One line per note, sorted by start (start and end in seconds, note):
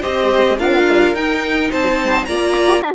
0.00 0.59 C4
0.00 0.58 G4
0.00 0.56 C5
0.00 0.58 D#5
0.58 1.14 D4
0.58 1.14 F4
0.58 1.70 A#4
0.58 1.15 F5
1.14 1.70 D#4
1.14 2.27 D#4
1.14 1.71 G5
1.70 2.26 C4
1.70 2.26 C5
1.70 2.25 A5
2.25 2.82 A#3
2.25 2.82 F4
2.25 2.82 D5
2.25 2.81 A#5